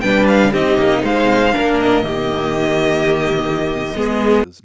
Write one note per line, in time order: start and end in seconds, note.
0.00 0.53 G3
0.00 0.53 D4
0.00 0.52 B4
0.00 0.25 G5
0.27 0.53 F5
0.52 0.77 C4
0.52 1.52 D#4
0.52 1.03 G4
0.52 1.04 D#5
0.77 1.03 A#3
1.03 1.53 G#3
1.03 1.54 C5
1.03 1.79 F5
1.52 2.03 A#3
1.52 2.03 D4
1.52 2.05 A#4
1.79 4.44 D#5
2.03 3.93 D#3
2.03 3.94 A#3
2.03 3.96 G4
3.96 4.44 G#3
3.96 4.44 B3
3.96 4.44 G#4